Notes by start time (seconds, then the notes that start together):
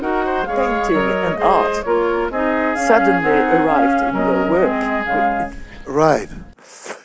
0.00 D#4 F#4 A#4 F#5
0.25 C5
0.45 G#3 G#4 C#5 F5
0.91 F#3 A#4 D#5
1.37 G#3 G#4 C5
1.82 A#3 F4 A#4 C#5
2.30 C4 D#4 G#4 D#5
2.74 C#4 F5
3.21 C4 D#4 F#5
3.67 C#4 F5
4.13 F#3 A#4 D#5
4.58 G#3 C4 G#4
5.04 C#3 G#3 F5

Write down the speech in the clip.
The painting and art suddenly arrived in your work. With it, Right.